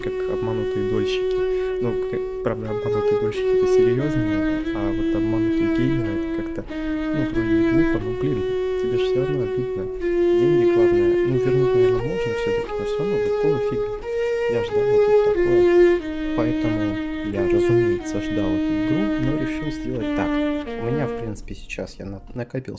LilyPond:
\new Staff \with { instrumentName = "viola" } { \time 4/4 \tempo 4 = 90 fis'1 | gis'4 fis'4 dis'4 e'4~ | e'2 dis'4 e'4 | fis'2. f'4~ |
f'4 fis'4 ais'4 gis'4~ | gis'4 ais'4 gis'4 f'4 | dis'2 f'4 dis'4~ | dis'2 d'4 ais4 | }